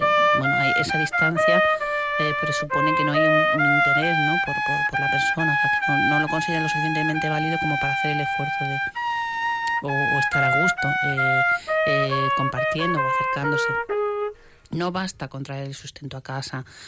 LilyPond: \new Staff \with { instrumentName = "trumpet" } { \time 4/4 \tempo 4 = 134 d''4 f''4 g''8 f''8 dis''4 | d''2 c''4 dis''4 | f''4 g''4 gis''4 g''4 | gis''4 g''4 gis''2 |
g''1 | ais''2 gis''4 f''4 | fis''4 f''4 dis''4 cis''4 | dis''8 cis''8 c''4 ais'4 gis'4 | }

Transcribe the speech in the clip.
bueno, hay esa distancia eh, presupone que no hay un, interés ¿no? Por, por, la persona, o sea, que no, no lo considera lo suficientemente válido como para hacer el esfuerzo de o, estar a gusto eh, eh, compartiendo o acercándose. No basta con traer el sustento a casa,